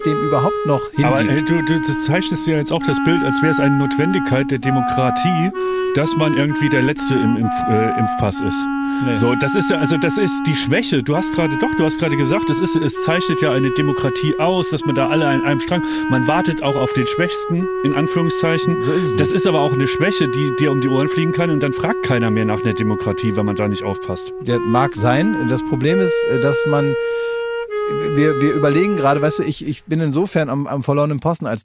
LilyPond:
\new Staff \with { instrumentName = "clarinet" } { \time 4/4 \tempo 4 = 65 gis'4 dis'2 cis'4~ | cis'4 b4 fis'8 e'8 dis'8 cis'8 | b4 cis'2. | dis'4 e'4 fis'2 |
e'4 dis'4 gis'4 fis'4~ | fis'1~ | fis'2~ fis'8 f'8 dis'4 | ais'2 gis'2 | }